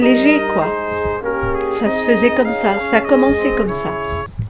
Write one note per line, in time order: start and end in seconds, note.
0.00 0.60 G3
0.00 1.22 D#4
0.00 0.60 A#4
0.00 0.61 D#5
0.60 1.20 G#3
0.60 1.21 G#4
0.60 1.22 C5
1.20 1.82 A#3
1.20 1.83 C#4
1.20 1.82 G4
1.20 1.54 A#4
1.54 1.84 G#4
1.82 2.44 C4
1.82 2.74 D#4
1.82 4.26 G#4
1.82 2.44 D#5
2.44 3.06 C#4
2.44 3.04 F5
2.78 3.36 C#4
3.04 3.66 G#3
3.04 3.65 D#5
3.36 3.67 C4
3.66 4.26 C#3
3.66 4.26 E4
3.66 4.26 C#5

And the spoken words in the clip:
léger, quoi. Ça se faisait comme ça, ça a commencé comme ça.